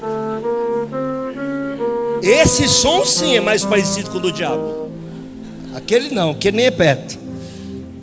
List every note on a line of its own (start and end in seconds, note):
0.00 0.41 A3
0.41 0.86 A#3
0.91 1.34 C4
1.34 1.78 C#4
1.78 2.22 A#3
2.23 3.13 B3
3.14 3.59 F3
3.59 4.01 G3
4.01 4.45 G#3
4.45 4.89 D#3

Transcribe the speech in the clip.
Esse som sim é mais parecido com o do diabo. Aquele não, aquele nem é perto.